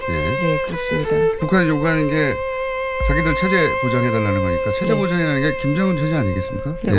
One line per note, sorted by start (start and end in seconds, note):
0.00 0.70 C5
0.72 1.04 B4
1.04 1.38 A4
1.38 6.96 C5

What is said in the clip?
예. 네, 그렇습니다. 북한이 요구하는 게 자기들 체제 보장해달라는 거니까 체제 네. 보장이라는 게 김정은 체제 아니겠습니까? 네, 예.